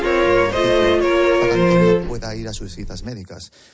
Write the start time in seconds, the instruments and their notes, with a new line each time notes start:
0.00 cello C4, violin F4 C#5, viola A#4
0.25 cello A#3
0.49 cello A3, viola F4, violin C5 D#5
1.00 cello A#3, violin A#4 C#5
1.53 cello F3, violin C5
1.78 violin A4